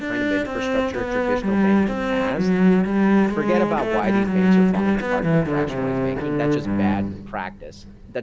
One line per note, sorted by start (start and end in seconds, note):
0.00 0.45 D4
0.45 0.93 C4
0.94 1.42 B3
1.42 1.87 G3
1.87 2.35 C4
2.37 2.84 F#3
2.84 3.29 G3
3.29 3.77 G#3
3.80 4.03 A3
4.03 4.26 G3
4.26 4.74 F#3
4.75 4.99 G3
5.00 5.23 B3
5.23 5.46 E3
5.46 5.68 D3
5.68 6.16 C3
6.20 6.64 D3
6.64 7.11 G2